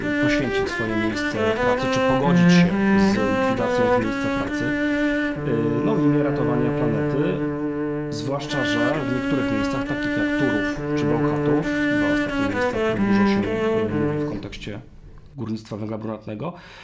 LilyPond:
\new Staff \with { instrumentName = "cello" } { \time 4/4 \tempo 4 = 134 d'4 g'8 f'8 e'8 d'8 a8 b8 | c'4 f4 g4 c'4 | b4 cis'4 d'2 | d1~ |
d2. d'4 | cis'2 d'2 | d2 d'4. cis'8 | b8 a8 g4 a4 d4 | }